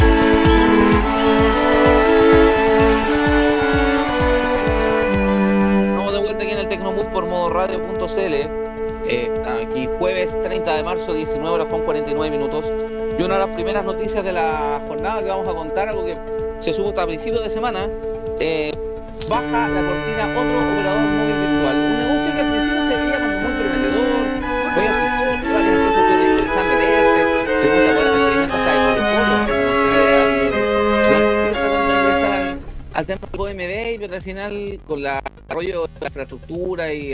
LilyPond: <<
  \new Staff \with { instrumentName = "violin" } { \time 4/4 \tempo 4 = 59 a'4 e''2 fis''4~ | fis''4 e''2.~ | e''1~ | e''1~ |
e''2. fis''4~ | fis''1 | gis''4 a''4 gis''4 fis''4 | gis''8 fis''8 e''4 dis''4 f''4 | }
  \new Staff \with { instrumentName = "violin" } { \time 4/4 e'4 a'2. | b'2 a'2~ | a'1~ | a'1~ |
a'1~ | a'1 | b'4 a'4 b'4 c''8 cis''8 | dis''4 cis''4 c''4 cis''4 | }
  \new Staff \with { instrumentName = "viola" } { \time 4/4 cis'8 b8 cis'8 d'8 e'8 cis'8 d'4~ | d'2 cis'2~ | cis'1~ | cis'1~ |
cis'2. d'4~ | d'1~ | d'4 e'8 fis'8 gis'4 a'4 | gis'1 | }
  \new Staff \with { instrumentName = "cello" } { \time 4/4 a8 gis8 a8 b8 cis'8 a8 d'8 cis'8 | b8 a8 g4 a2~ | a1~ | a1~ |
a2. d4~ | d2 d'4 c'4 | b4 cis'8 dis'8 e'4 dis'8 cis'8 | c'8 gis8 cis'4 gis4 cis'4 | }
>>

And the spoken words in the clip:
Estamos de vuelta aquí en el Tecnomood por modoradio.cl. Eh, está aquí jueves 30 de marzo, 19 horas con 49 minutos. Y una de las primeras noticias de la jornada que vamos a contar, algo que se supo hasta principios de semana, eh, baja la cortina otro operador móvil virtual. Un negocio que al principio se veía como muy prometedor, muy auspicioso, varias empresas estuvieron interesadas en meterse. Tuvimos, ¿se acuerdan? El experimento hasta de Colo Colo, la funcionaria de, de Blanco tratando de ingresar al, al tema del OMB, pero al final con la- el desarrollo de la infraestructura y